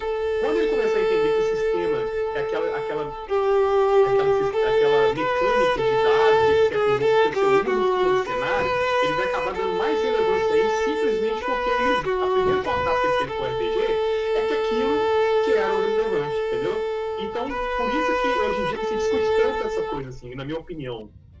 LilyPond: \new Staff \with { instrumentName = "violin" } { \time 4/4 \tempo 4 = 96 a'1~ | a'4~ a'16 g'2 a'8.~ | a'16 b'4 a'4. gis'8 a'8 g'16~ | g'16 fis'4 b'2 a'8.~ |
a'2~ a'16 b'4 fis'8.~ | fis'16 b'4 a'2~ a'8.~ | a'1 | b'2 a'2 | }